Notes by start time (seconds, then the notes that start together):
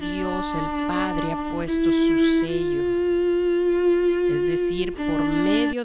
0.00 D4
1.67 E4
2.48 F4
4.97 D4